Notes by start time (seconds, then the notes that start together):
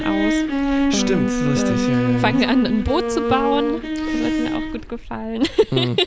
0.00 D#4
0.48 C#4
0.96 B3
2.86 A#3
3.83 D#4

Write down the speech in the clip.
aus. Stimmt, und, richtig, äh, Fangen an, ein Boot zu bauen. Das hat mir auch gut gefallen. Mm,